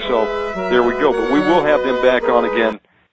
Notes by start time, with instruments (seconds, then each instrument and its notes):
0.00 bassoon G#3, horn G#4, oboe B4, violin E5
0.53 bassoon F#3, horn F#4, oboe A#4
0.81 bassoon G#3, oboe B4
1.07 bassoon A#3, oboe C#5, violin F#5
1.35 bassoon F#3
1.64 bassoon B3, oboe B4, violin D#5
2.18 bassoon A#3, oboe D#4, horn G#4, violin B4
2.47 bassoon G#3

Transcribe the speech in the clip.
so there we go. But we will have them back on again